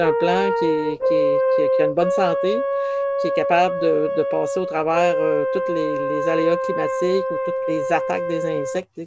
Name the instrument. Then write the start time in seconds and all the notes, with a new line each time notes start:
horn
0.00 A#4
1.00 C5
1.98 C#5
4.92 C5